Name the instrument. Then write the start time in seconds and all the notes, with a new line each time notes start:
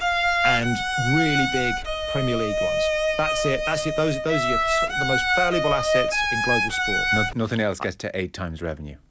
violin
0.00 F5
0.61 F#5
1.84 D#5
4.28 E5
4.90 F#5
5.50 D#5
6.11 G#5
6.69 F#5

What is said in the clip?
and really big Premier League ones. That's it. That's it. Those those are your t- the most valuable assets in global sport. No, nothing else gets to eight times revenue.